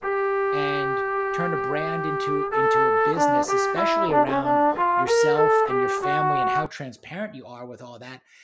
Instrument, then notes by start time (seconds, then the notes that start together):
trombone
0.03 G4
2.51 A4
3.15 D4
3.48 G4
3.77 E4
4.11 D4
4.29 C#4
4.44 D4
4.75 F4
5.06 A#4
5.36 A4
5.69 G4
6.01 F#4